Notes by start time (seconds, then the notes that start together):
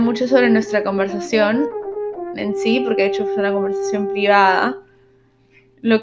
0.00 G#4
0.26 G4
0.65 G#4
0.89 G4
1.08 F4
1.31 D4
1.51 A#4
1.71 G#4
1.83 G4
1.92 G#4
2.16 F4
2.38 G4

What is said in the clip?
mucho sobre nuestra conversación en sí, porque de hecho fue una conversación privada. Lo